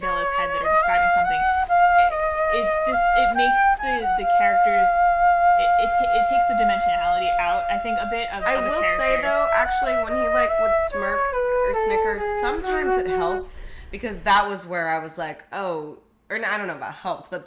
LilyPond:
\new Staff \with { instrumentName = "flute" } { \time 4/4 \tempo 4 = 143 cis''4. dis''8 f''4 fis''4 | f''4 dis''2 f''4 | g''4 gis''8 fis''8 f''2~ | f''1~ |
f''1 | dis''2 e''4 fis''8 e''8 | dis''4 e''4 cis''4 b'4 | a'4 gis'4 fis'2 | }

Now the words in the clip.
bella's head that are describing something it, it just it makes the the characters it it, ta it takes the dimensionality out i think a bit of I of will say though, actually, when he like would smirk or snicker, sometimes it helped because that was where I was like, oh, or I don't know about helped, but